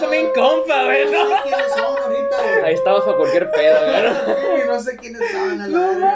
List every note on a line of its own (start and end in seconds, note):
0.00 0.69 C5
0.72 1.37 G#4
1.37 2.72 C#5
2.72 3.41 C5
3.42 4.11 D#5
4.12 4.81 C#5